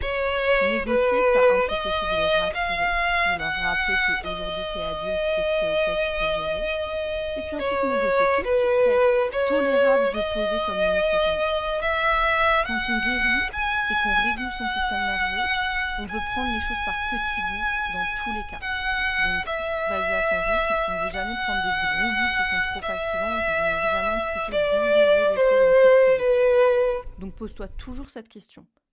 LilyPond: \new Staff \with { instrumentName = "violin" } { \time 4/4 \tempo 4 = 71 cis''4 b'4 dis''4 f''4 | fis''4 dis''2.~ | dis''4 cis''4 b'4 cis''4 | dis''2 e''4 fis''4 |
gis''4 fis''2 gis''4~ | gis''2 fis''4 e''4~ | e''4 fis''2 e''4~ | e''4 d''4 c''4 b'4 | }